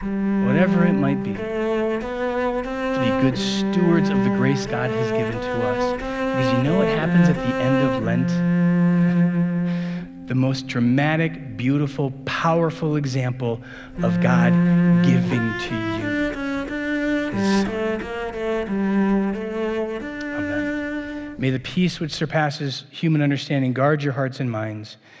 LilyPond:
\new Staff \with { instrumentName = "cello" } { \time 4/4 \tempo 4 = 90 g2 a4 b4 | c'4 g2 a4 | b4 c'4 a8 f8 c'4 | f2. c'4~ |
c'1~ | c'4 f2 f'8 e'8 | d'8 cis'8 d'4 g8 a8 ais8 a8 | g4 a4 d'2 | }